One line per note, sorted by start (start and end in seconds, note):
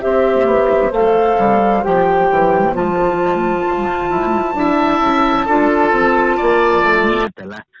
0.00 0.45 C4
0.00 0.91 G4
0.00 4.58 C5
0.00 0.91 E5
0.45 0.91 B3
0.91 1.36 A3
0.91 1.83 A4
0.91 1.83 F5
1.38 1.83 G3
1.83 2.30 F3
1.83 2.74 G4
1.83 2.74 G5
2.30 2.74 E3
2.74 3.65 F3
2.74 4.55 F4
2.74 7.27 A5
3.66 4.10 F4
4.10 4.54 E4
4.54 5.00 D4
4.54 5.46 E4
4.54 5.45 E5
5.00 5.45 C#4
5.45 5.92 D4
5.45 7.27 F4
5.45 6.36 A4
5.92 6.37 C4
6.36 6.82 A#3
6.36 7.27 D5
6.82 7.27 A3